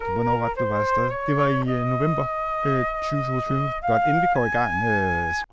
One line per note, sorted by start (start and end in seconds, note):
0.00 0.55 A#4
0.56 1.09 C5
1.09 1.64 C#5
1.66 3.82 D#5
3.82 4.35 F5
4.35 5.44 G#5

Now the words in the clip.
Hvornår var det, du var afsted? Det var i øh, november øh, 2022. Godt, inden vi går i gang, øh,